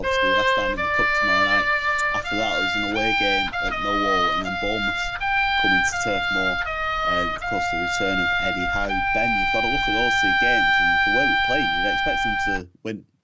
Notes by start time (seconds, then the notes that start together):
0.02 C5
0.76 D5
2.24 F5
2.95 G5
3.52 F5
3.70 D#5
4.44 F5
5.20 G5
5.92 F5
6.65 D#5
7.40 F5
8.88 G5